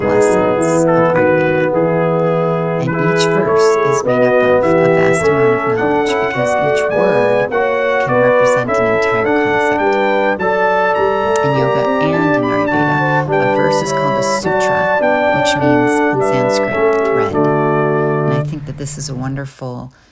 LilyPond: <<
  \new Staff \with { instrumentName = "trumpet" } { \time 4/4 \tempo 4 = 104 gis'4. a'8 b'4 gis'4~ | gis'4 b'4 cis''4 dis''4 | e''2 fis''2 | gis''4 fis''4 d''4 e''4 |
fis''4 g''4 a''4 ais''4~ | ais''4 a''8 b''8 a''4 g''8 b''8~ | b''4 a''4 g''4 fis''4 | e''2 d''2 | }
  \new Staff \with { instrumentName = "horn" } { \time 4/4 dis'4 e'4 fis'4 e'4~ | e'4 gis'4 a'8 gis'8 fis'4 | g'4 a'2 d''4~ | d''4 cis''4 b'4 a'4~ |
a'4 b'4 d''2~ | d''2~ d''8 c''8 b'4 | cis''4 d''2 a'4 | b'4 a'8 g'8 fis'2 | }
  \new Staff \with { instrumentName = "trombone" } { \time 4/4 b1~ | b4 e'2 b4~ | b4 cis'4 d'8 e'8 fis'4 | b4 fis'2 e'4 |
d'2 a'2 | g'2 fis'4 d'4 | e'4 fis'4 d'2~ | d'4 cis'4 a2 | }
  \new Staff \with { instrumentName = "tuba" } { \time 4/4 gis8 fis8 e4 dis4 e4~ | e2 a4 b4 | e4 a4 d'8 cis'8 b8 a8 | gis4 ais4 b4 cis'4 |
d'4 g4 fis4 g8 a8 | ais8 c'8 d'4 d4 g4~ | g4 fis4 b8 cis'8 d'4 | g4 a4 d2 | }
>>